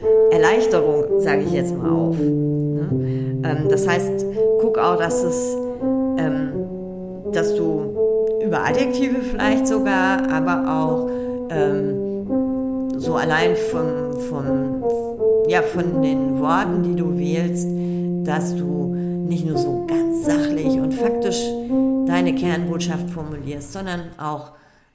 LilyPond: \new Staff \with { instrumentName = "tuba" } { \time 4/4 \tempo 4 = 83 a4. g8 f8 e8 d4 | c4 g4 a4 b4 | c'4 fis4 gis4 a4 | b4 c'2 b4 |
g4 c'4 b8 a8 b4 | c'8 ais8 a8. f16 c'4 f4~ | f2. f'8 e'8 | d'8 c'8 ais4 c'4 f4 | }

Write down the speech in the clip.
Erleichterung, sage ich jetzt mal auf. Ne? Ähm, das heißt, guck auch, dass es, ähm, dass du über Adjektive vielleicht sogar, aber auch ähm, so allein vom, vom, ja, von den Worten, die du wählst, dass du nicht nur so ganz sachlich und faktisch deine Kernbotschaft formulierst, sondern auch